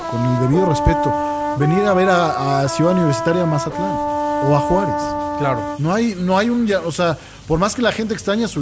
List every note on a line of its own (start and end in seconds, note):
0.00 0.53 E4
0.54 1.59 D4
1.59 2.65 F#4
2.65 3.70 E4
3.70 5.81 D4